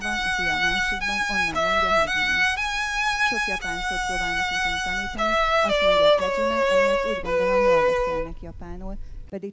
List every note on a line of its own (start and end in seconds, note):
0.00 1.00 F#5
1.00 1.52 G#5
1.55 2.06 E5
2.07 2.56 F#5
2.56 3.59 G#5
3.61 5.16 F#5
5.18 5.69 E5
5.69 6.19 D5
6.19 7.22 C#5
7.24 8.28 B4